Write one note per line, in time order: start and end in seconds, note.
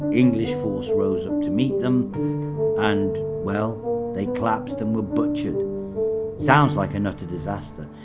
0.00 0.20 D4
0.20 0.41 C#4
0.44 0.86 B3
0.86 1.27 A3
1.27 1.68 D4
1.68 2.10 G3
2.14 2.56 D3
2.56 3.83 A3
3.83 4.25 A#3
4.25 4.67 B3
4.68 5.09 C#4
5.09 5.52 D4
5.52 5.94 G3
5.94 6.37 A3
6.38 6.81 D3